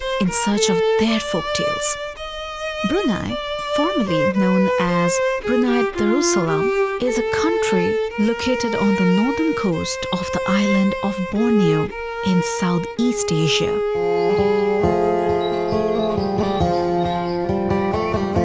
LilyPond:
\new Staff \with { instrumentName = "violin" } { \time 4/4 \tempo 4 = 111 c''8 ais'8 a'4 d''2 | dis''2 d''4. c''8 | b'4 c''4 gis'8 g'8 f'4 | g'4 a'2 ais'4~ |
ais'2 c''2~ | c''4 gis'4 ais'2 | gis'1~ | gis'1 | }